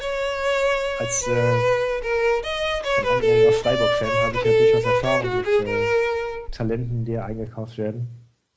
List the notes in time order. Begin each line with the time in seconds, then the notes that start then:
0.00 C#5
1.21 B4
2.02 A#4
2.43 D#5
2.84 C#5
3.03 B4
3.21 A4
3.63 D5
4.02 C#5
4.33 B4
4.43 A4
4.82 B4
5.04 C#5
5.23 F#4
5.44 G#4
5.65 A#4